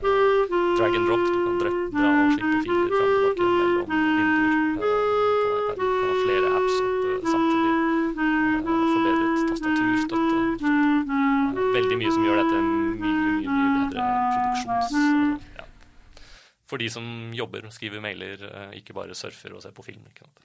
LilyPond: \new Staff \with { instrumentName = "clarinet" } { \time 4/4 \tempo 4 = 125 g'4 f'2. | d'4 dis'8 f'8 g'4 f'4 | dis'2 gis'2 | fis'2. e'4~ |
e'4 dis'4 e'2 | dis'4 e'4 d'4 cis'4 | fis'4 e'2 dis'4 | cis'4 b4. ais8 d'4 | }